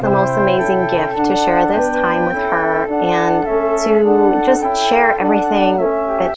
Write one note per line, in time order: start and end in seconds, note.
0.00 0.58 C3
0.00 1.15 E4
0.00 0.57 C5
0.00 1.17 G5
0.57 1.16 C#4
0.57 1.73 A4
1.15 2.31 D4
1.15 1.73 D4
1.15 1.72 F#5
1.72 2.32 B3
1.72 2.32 B4
1.72 2.87 G5
2.31 2.87 C#4
2.31 2.89 E4
2.31 6.06 A4
2.87 3.45 D4
2.87 3.45 F#5
3.45 4.07 A3
3.45 4.01 C#4
3.45 4.02 E5
4.01 4.59 D4
4.01 4.61 D4
4.01 4.61 F#5
4.61 5.19 C#4
4.61 5.20 E4
4.61 5.18 G5
5.19 5.76 D4
5.19 5.78 D4
5.19 5.77 F#5
5.76 6.34 A3
5.76 6.34 C#4
5.76 6.34 E5
6.06 6.34 G4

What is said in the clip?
the most amazing gift to share this time with her and to just share everything that